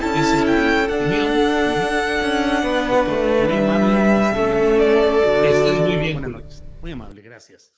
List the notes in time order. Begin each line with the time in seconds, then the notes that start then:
0.00 C#4 E4 A4 A5
0.46 G5
0.88 D4 F#5
2.21 C#4
2.62 B3 B4
3.06 A3
3.49 G3 E5
4.32 A3 C#4 A4
4.78 D5
5.22 D3 F#4